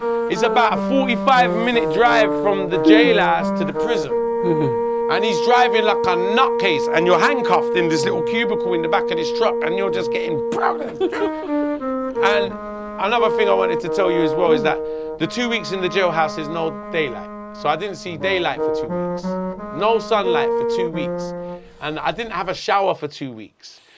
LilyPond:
\new Staff \with { instrumentName = "bassoon" } { \time 4/4 \tempo 4 = 89 ais8 a8 g4 f8 dis8 d4 | dis8 f8 g8 dis8 ais2~ | ais1~ | ais1~ |
ais8 dis'8 d'8 c'8 ais8 gis4 ais8~ | ais8 dis2 gis4.~ | gis2. cis8 dis8 | f8 fis8 gis4 ais4 f4 | }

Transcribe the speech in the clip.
It's about a 45 minute drive from the jailhouse to the prison. And he's driving like a nutcase, and you're handcuffed in this little cubicle in the back of this truck, and you're just getting. And another thing I wanted to tell you as well is hmm. that the two weeks in the jailhouse is no daylight. So I didn't see hmm. daylight for two weeks. No sunlight for two weeks. And I didn't have a shower for two weeks